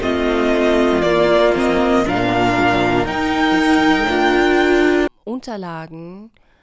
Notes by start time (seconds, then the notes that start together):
0.00 A3 C4 F4 D#5
1.01 A#3 D5
1.54 C4 D#5
2.05 A#2 D4 A#4 F5
3.04 D#4 G5
4.07 D4 F4